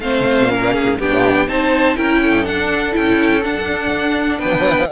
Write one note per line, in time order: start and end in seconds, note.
0.00 0.49 A3
0.00 0.49 C4
0.00 0.51 C5
0.00 0.98 F5
0.49 0.98 A#3
0.49 0.98 C#4
0.49 0.73 A#4
0.73 0.98 G#4
0.98 1.48 B3
0.98 1.48 D4
0.98 1.47 G4
0.98 1.48 G5
1.48 1.96 C4
1.48 1.96 D#4
1.48 1.97 C5
1.48 1.96 A5
1.96 2.45 C#4
1.96 2.44 E4
1.96 2.21 A#4
1.96 2.45 G5
2.22 4.39 A4
2.45 2.94 D4
2.45 2.92 D4
2.45 2.94 F#5
2.92 3.45 C#4
2.92 3.40 E4
2.92 3.43 G5
3.43 4.86 D4
3.43 4.38 D4
3.43 4.39 F#5
4.38 4.86 B3
4.38 4.86 B4
4.38 4.86 G5